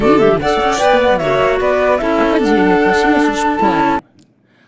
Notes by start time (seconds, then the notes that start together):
0.00 D3 F#4 A4 D5
0.18 G4 E5
0.39 D4 A4 D5 F#5
0.60 C#4
0.78 B3 B4 G5
1.02 F#5
1.18 A#3 F#4 C#5 E5
1.60 B3 B4 D5
1.97 C#4 E4 A4 E5
2.39 D4 F#5
3.22 A5
3.58 C#4 E4